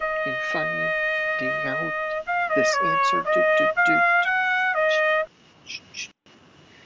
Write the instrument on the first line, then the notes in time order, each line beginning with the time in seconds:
trumpet
0.00 D#5
2.26 F5
2.49 D#5
2.73 C#5
3.25 D#5
3.75 F5
4.24 F#5
4.74 D#5